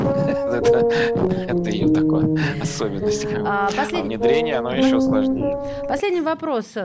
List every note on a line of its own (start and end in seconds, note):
0.02 0.62 C#4
0.62 1.21 A#3
1.21 1.50 F#3
1.50 1.80 F3
1.81 2.41 D#3
2.41 3.00 C#3
3.00 4.20 G#3
4.20 4.76 A#3
4.76 5.36 C4
5.39 5.99 C#4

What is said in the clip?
это, это ее такая особенность. А, послед... а внедрение, оно еще сложнее. Последний вопрос.